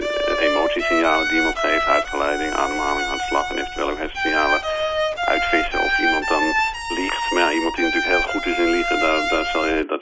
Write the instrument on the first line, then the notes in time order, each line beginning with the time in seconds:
violin
0.00 D5
0.79 E5
1.03 F#5
1.55 E5
2.05 F#5
4.14 G5
4.62 D#5
5.17 F5
5.71 G5
6.21 A5
6.73 A#5
7.75 G5
8.27 F5